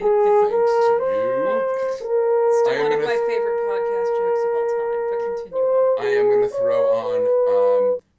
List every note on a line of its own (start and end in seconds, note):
0.00 0.50 G#4
0.50 0.99 A#4
0.99 1.99 C5
2.00 2.75 A#4
2.75 2.99 A4
2.99 5.49 A#4
5.51 5.99 C5
5.99 6.49 G#4
6.51 7.01 C#5
7.02 8.00 B4